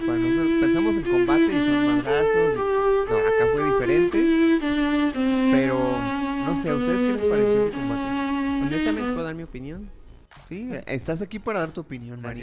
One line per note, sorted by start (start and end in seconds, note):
0.00 1.03 E4
1.05 1.27 F4
1.27 1.50 E4
1.50 2.02 D4
2.06 2.55 A4
2.55 3.07 G4
3.07 3.58 A4
3.58 3.83 G4
3.85 4.10 F4
4.13 4.60 E4
4.60 5.12 D4
5.14 5.61 C4
5.61 6.64 C#4
6.66 7.17 B3
7.18 7.69 G#3
7.73 8.71 C#4
8.71 8.96 D#4
8.97 9.23 B3